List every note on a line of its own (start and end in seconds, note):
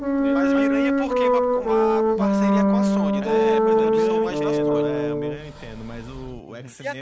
0.00 1.07 C#4
1.07 1.60 B3
1.63 2.16 A3
2.16 3.23 G3
3.23 4.28 A3
4.28 5.35 D3